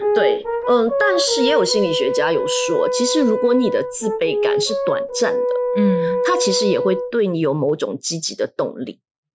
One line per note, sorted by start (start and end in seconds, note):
0.00 0.42 G#4
0.44 0.62 A#4
0.62 0.84 B4
0.87 1.27 C#5
1.27 1.68 A#4
1.68 4.00 B4
4.00 4.22 A4
4.23 4.65 G#4
4.66 5.08 C#5
5.08 7.15 B4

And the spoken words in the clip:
对，嗯，但是也有心理学家有说，其实如果你的自卑感是短暂的，嗯它其实也会对你有某种积极的动力。